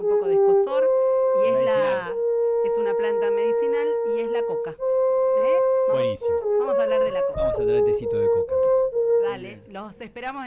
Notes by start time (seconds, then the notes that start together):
0.00 G#4
0.22 G4
0.67 C5
2.06 A#4
4.78 C5
6.21 A#4
6.42 G#4
6.65 C#5
6.87 C5
7.09 C#5
7.34 D#5
7.54 G#4
8.02 A#4
8.48 C5
8.92 A#4